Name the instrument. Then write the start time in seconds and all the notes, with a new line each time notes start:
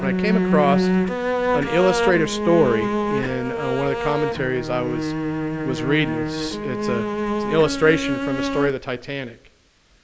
cello
0.00 F#3
1.08 B3
1.63 A#3
2.13 G#3
3.26 A#3
4.35 D#3
6.50 G#3
7.62 C#4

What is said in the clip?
And I came across an illustrator story in uh, one of the commentaries I was, was reading. It's, it's, a, it's an illustration from the story of the Titanic.